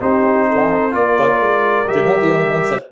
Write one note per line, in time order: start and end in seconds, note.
0.00 0.94 C4
0.00 0.91 D#4
0.00 0.47 G4
0.00 0.94 C5
0.48 0.95 A4
0.91 1.39 A#3
0.91 1.84 F4
0.91 2.79 A#4
0.91 1.88 D5
1.39 1.86 G#3
1.87 2.79 G3
1.87 2.79 G4
1.87 2.79 E5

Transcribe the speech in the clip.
and let it fly. But they're not the only ones that